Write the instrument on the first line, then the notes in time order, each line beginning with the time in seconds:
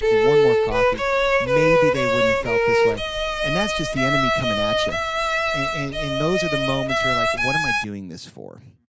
violin
0.01 A4
0.70 B4
0.97 C#5
1.46 B4
1.94 C#5
2.45 A#4
2.97 D#5
3.96 E5
4.42 D#5
4.90 E5
5.92 D#5
6.88 E5
7.37 G#5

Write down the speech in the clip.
cream, one more coffee, maybe they wouldn't have felt this way. And that's just the enemy coming at you. And, and, and those are the moments where like, what am I doing this for?